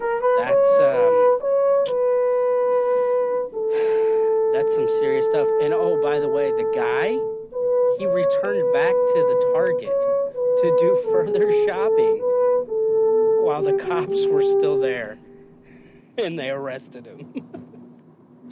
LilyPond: \new Staff \with { instrumentName = "horn" } { \time 4/4 \tempo 4 = 128 ais'8 b'8 cis''4 b'4 cis''4 | b'2.~ b'8 a'8~ | a'1~ | a'1 |
b'4 cis''4 b'2~ | b'4 cis''4 b'4. a'8 | gis'4 a'4 b'4 a'4~ | a'4 g'8 fis'8 g'2 | }